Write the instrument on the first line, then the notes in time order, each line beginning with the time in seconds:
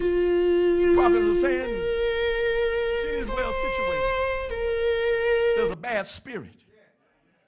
viola
0.00 F4
1.62 A#4
3.27 C5
4.50 A#4